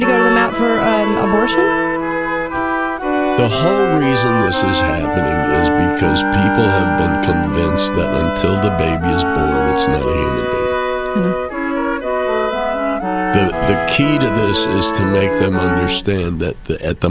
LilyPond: <<
  \new Staff \with { instrumentName = "flute" } { \time 4/4 \tempo 4 = 120 cis''4 e''4 cis''4 b'4~ | b'2 fis''4 e''8 fis''8 | g''2 fis''2 | g''2. d''4 |
e''2 fis''2 | dis''2. cis''4 | dis''4 e''4 fis''4 e''4~ | e''4 cis''4 b'4 a'4 | }
  \new Staff \with { instrumentName = "oboe" } { \time 4/4 a'4 b'4. a'4. | gis'4 g'4 b'4 c''4 | d''4 c''4 a'2 | ais'2. b'4~ |
b'2 fis'4 cis''4 | b'2. gis'8 ais'8 | b'2 a'4 gis'4 | b'4. a'4 gis'8 fis'4 | }
  \new Staff \with { instrumentName = "clarinet" } { \time 4/4 fis'4 e'2.~ | e'2 fis'4 g'4~ | g'8 f'8 dis'4 d'2~ | d'1~ |
d'4 b4 cis'2 | fis'2. e'4 | fis'4 b8 cis'8 dis'4 b4 | e'2~ e'8 d'8 cis'4 | }
  \new Staff \with { instrumentName = "bassoon" } { \time 4/4 fis4 gis4 a4 e4~ | e4 e'4 d'4 c'4 | b4 c'4 d'4 d4 | g1~ |
g4 gis4 a4 ais4 | b2. cis'4 | b8 a8 gis4 fis4 e4 | gis4 a4 e4 fis4 | }
>>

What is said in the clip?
to go to the mat for um, abortion? The whole reason this is happening is because people have been convinced that until the baby is born, it's not a human being. I know. The the key to this is to make them understand that the, at the